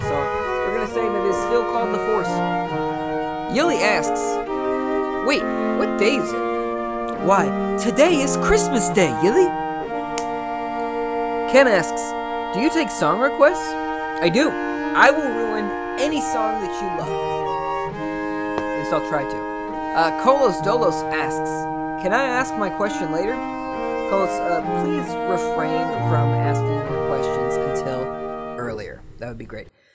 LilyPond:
<<
  \new Staff \with { instrumentName = "flute" } { \time 4/4 \tempo 4 = 67 dis''4 d''4 dis''8 f''8 fis''4 | f''4 dis''2 d''4 | dis''4. f''8 g''4 f''4~ | f''2. g''4 |
gis''2 g''8 gis''8 ais''4 | gis''2 g''2~ | g''2. f''8 g''16 gis''16 | f''4.~ f''16 dis''2~ dis''16 | }
  \new Staff \with { instrumentName = "violin" } { \time 4/4 b'4 ais'2.~ | ais'8 gis'8 g'4 f'2 | g'4 gis'4 ais'2~ | ais'1~ |
ais'2. dis''8 cis''8 | c''2 ais'2~ | ais'2 c''4. gis'8 | ais'4. gis'8 g'2 | }
  \new Staff \with { instrumentName = "saxophone" } { \time 4/4 gis'8 fis'8 f'4 fis'8 d'8 dis'4 | d'4 dis'4 c'4 ais4~ | ais4 c'8 d'8 dis'4 d'4~ | d'2. dis'4 |
f'8 dis'8 f'4 dis'8 f'8 g'4 | dis'1~ | dis'1~ | dis'8 c'8 d'4 ais2 | }
  \new Staff \with { instrumentName = "double bass" } { \time 4/4 gis4 ais8 gis8 fis8 f8 dis4 | ais4 c'4 a4 ais4 | g4 f4 dis4 ais4~ | ais2. dis'4 |
d'2 dis'4 dis4 | gis2 dis'4 dis4~ | dis4 dis'8 d'8 c'8 ais8 gis8 f8 | ais4 ais,4 dis2 | }
>>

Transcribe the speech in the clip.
so we're gonna say that it's still called the Force. Yili asks, "Wait, what day is it?" Why, today is Christmas Day, Yili. Ken asks, "Do you take song requests?" I do. I will ruin any song that you love. At least I'll try to. Uh, Kolos Dolos asks, can I ask my question later? Coles, uh, please refrain from asking your questions until earlier. That would be great.